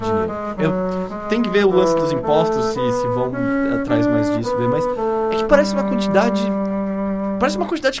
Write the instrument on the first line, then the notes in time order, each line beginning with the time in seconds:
bassoon
0.00 A3
0.27 G#3
0.56 F#3
1.09 G#3
1.68 E3
2.22 A3
2.74 B3
3.31 C#4
3.86 D4
4.43 B3
4.95 A3
5.49 G3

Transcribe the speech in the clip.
dinheiro. Eu tenho que ver o lance dos impostos, se, se vão atrás mais disso, ver, mas é que parece uma quantidade. Parece uma quantidade